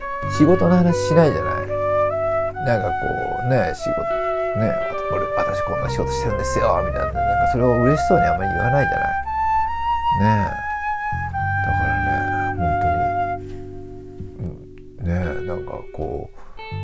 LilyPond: \new Staff \with { instrumentName = "flute" } { \time 4/4 \tempo 4 = 143 cis''2 b'4 cis''4 | d''4 e''4 fis''2~ | fis''4 e''2~ e''8. d''16~ | d''2 ais'4 c''4 |
d''8 dis''8 f''4 dis''4 f''4 | g''2 a''4 ais''4~ | ais''4 gis''2 g''4~ | g''2 f''2 | }